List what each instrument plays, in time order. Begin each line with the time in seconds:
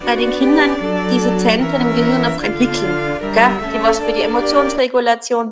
0.00 cello B3, viola D4, violin F#4 D5
0.38 violin G4
0.80 cello F#3, violin A4
1.57 cello E3, viola C#4, violin A#4 E5
2.37 cello D3, viola D4, violin F4 F5
3.19 cello G3, violin A#4 E5
3.60 cello A3, viola C#4, violin A4
3.97 cello A#3, viola D4, violin D5
4.39 violin G4